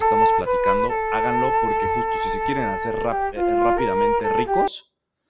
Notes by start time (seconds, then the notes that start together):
0.00 A4
0.45 B4
0.88 A4
3.09 G4
3.36 F4
3.77 A#4
4.23 A4
4.46 G4